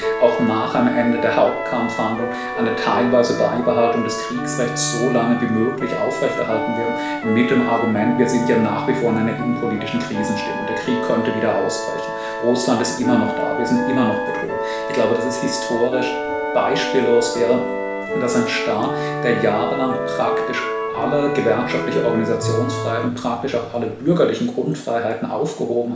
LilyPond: <<
  \new Staff \with { instrumentName = "trumpet" } { \time 4/4 \tempo 4 = 83 cis''4 fis''4 e''4 d''4~ | d''4 cis''4 d''2 | e''4 fis''4 e''4 fis''4~ | fis''2 gis''4 a''4~ |
a''2 fis''4 gis''4 | a''2 fis''2 | e''2 d''4 e''8 d''8 | cis''4 b'2 cis''4 | }
  \new Staff \with { instrumentName = "horn" } { \time 4/4 a'2. b'4~ | b'4 a'2.~ | a'1~ | a'2 b'4 cis''4~ |
cis''2 a'4 b'4 | cis''2 a'4 b'4~ | b'4 a'2 b'4 | a'2 gis'4 a'4 | }
  \new Staff \with { instrumentName = "trombone" } { \time 4/4 e'4 d'4 e'4 fis'4 | e'2 fis'2 | e'4 d'4 cis'4 d'4~ | d'8 e'8 fis'8 e'8 d'4 e'4~ |
e'2 d'2 | e'2 d'2~ | d'4 cis'4 fis'4 e'4~ | e'4 fis'4 e'2 | }
  \new Staff \with { instrumentName = "tuba" } { \time 4/4 a4 d'4 cis'4 b8 a8 | g8 e8 a4 d2 | cis'4 d'4 a4 d4~ | d4 d'8 cis'8 b4 a4~ |
a2 d'8 cis'8 b4 | a2 d'8 cis'8 b8 a8 | g4 a4 d4 gis4 | a4 d4 e4 a,4 | }
>>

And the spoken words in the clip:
auch nach einem Ende der Hauptkampfhandlung eine teilweise Beibehaltung des Kriegsrechts so lange wie möglich aufrechterhalten werden, mit dem Argument, wir sind ja nach wie vor in einer innenpolitischen Krisenstimmung. Der Krieg könnte wieder ausbrechen. Russland ist immer noch da, wir sind immer noch bedroht. Ich glaube, dass es historisch beispiellos wäre, dass ein Staat, der jahrelang praktisch alle gewerkschaftliche Organisationsfreiheiten, praktisch auch alle bürgerlichen Grundfreiheiten aufgehoben